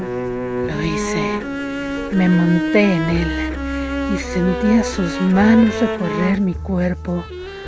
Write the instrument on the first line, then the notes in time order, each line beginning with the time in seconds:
cello
0.00 B2
0.72 G#3
1.41 C#4
2.13 D#4
2.80 E4
3.17 D#4
3.54 C#4
4.21 B3
4.95 C#4
5.31 B3
5.67 A3
5.99 G#3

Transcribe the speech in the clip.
Lo hice. Me monté en él y sentía sus manos recorrer mi cuerpo.